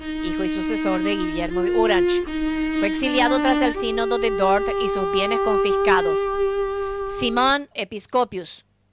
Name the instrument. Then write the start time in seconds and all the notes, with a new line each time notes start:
viola
0.00 D#4
1.50 F4
2.27 D#4
3.04 D4
3.74 G4